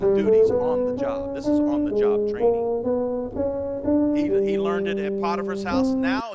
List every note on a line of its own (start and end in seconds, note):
0.00 0.24 G3
0.24 0.48 A3
0.49 0.96 B3
0.96 1.44 C#4
1.44 1.89 D4
1.89 2.37 G#3
2.39 2.83 A#3
2.83 3.31 B3
3.35 3.82 C#4
3.84 4.27 D4
4.27 5.70 G3
5.71 6.18 C4